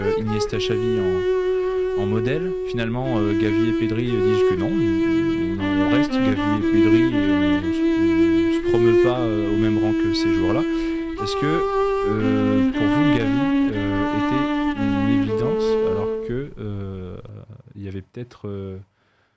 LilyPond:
\new Staff \with { instrumentName = "viola" } { \time 4/4 \tempo 4 = 118 a'8 gis'8 fis'2.~ | fis'2 e'2 | fis'4 e'2 d'4 | c'8 d'8 e'4 d'4 e'4~ |
e'4 f'4 e'2~ | e'2 g'2 | c'4 d'4 cis'4 d'4~ | d'4 cis'4 a2 | }